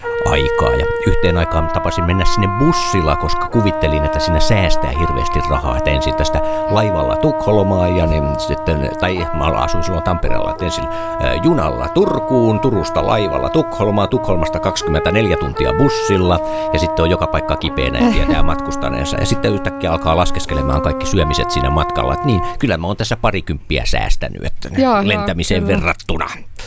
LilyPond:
\new Staff \with { instrumentName = "trombone" } { \time 4/4 \tempo 4 = 85 ais'2 e'4 f'4~ | f'4 dis'2 f'4 | dis'1~ | dis'4 e'4. dis'8 e'4~ |
e'4 dis'4 e'2 | dis'4 gis'4 a'4 dis'4~ | dis'4 cis'2.~ | cis'4 c'4 f'2 | }